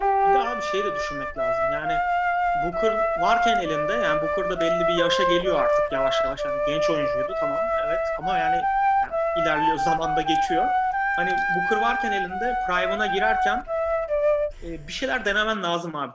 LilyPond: \new Staff \with { instrumentName = "flute" } { \time 4/4 \tempo 4 = 132 g'4 d''2 e''4 | f''2 e''4 f''4 | d''2 e''4 c''4 | d''4 e''4 d''2 |
e''2 fis''4 g''4 | e''4 a''8 g''8 fis''8 g''8 fis''4 | g''2. fis''4 | e''8 fis''16 g''16 fis''4 e''4 d''4 | }